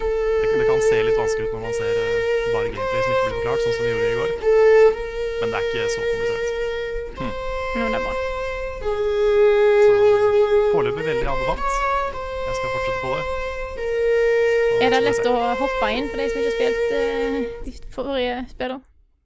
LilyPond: \new Staff \with { instrumentName = "viola" } { \time 4/4 \tempo 4 = 109 a'2. ais'4~ | ais'4 c''4 ais'2 | a'4 ais'2.~ | ais'4 c''2. |
gis'1 | ais'8 c''8 cis''4 c''2~ | c''4 ais'2. | c''4 ais'2. | }